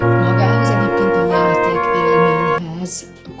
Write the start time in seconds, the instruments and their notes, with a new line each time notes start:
0.00 tuba A#2, trombone C#4, horn F4, trumpet A#4
0.86 tuba A#3
1.29 trombone D#4, trumpet C5
1.72 trombone F4, horn A#4, trumpet C#5